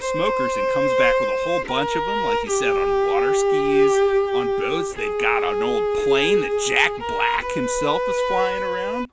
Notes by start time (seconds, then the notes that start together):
0.00 C5
1.67 A#4
2.46 G4
4.96 G#4
6.99 A#4
7.41 B4